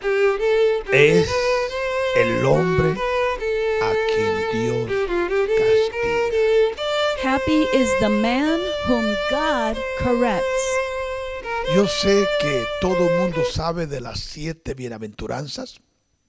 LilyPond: \new Staff \with { instrumentName = "violin" } { \time 4/4 \tempo 4 = 142 g'4 a'4 g'8 a'8 b'4 | c''2 fis'4 b'4 | a'2.~ a'8 g'8 | f'8 g'8 a'4 ais'4 a'4 |
d''4 c''2. | d''2. c''4~ | c''2. ais'8 c''8 | d''2~ d''8 c''4 b'8 | }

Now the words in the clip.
es el hombre a quien Dios castiga. happy is the man whom God corrects. Yo sé que todo mundo sabe de las siete bienaventuranzas,